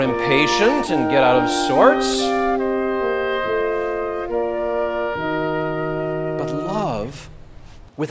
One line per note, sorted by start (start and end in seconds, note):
0.00 0.86 A#3
0.00 0.87 F4
0.00 0.86 D5
0.00 0.87 A#5
0.86 1.29 D#4
0.86 1.30 D#4
0.86 1.73 A#4
0.86 2.15 G5
1.31 1.73 D4
1.31 1.72 F4
1.72 3.00 C4
1.72 3.43 G4
1.72 2.16 D#5
2.17 2.58 D5
2.17 2.57 F5
2.57 4.29 C5
2.57 4.29 D#5
3.00 3.43 A#3
3.43 4.27 A3
3.43 5.14 F4
4.27 5.13 A#3
4.27 6.86 A#4
4.27 5.16 D5
5.15 6.86 D#3
5.15 6.88 F#4
5.15 6.89 D#5